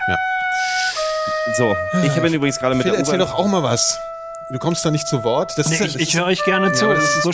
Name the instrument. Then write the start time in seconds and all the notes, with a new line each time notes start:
trumpet
0.00 F#5
0.95 D#5
2.30 E5
6.37 D5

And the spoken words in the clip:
Ja. So, ich bin übrigens gerade mit Phil, der erzähl doch auch mal was. Du kommst da nicht zu Wort. Das Nee, ist ja- ich, ich höre euch gerne zu, aber das, das ist so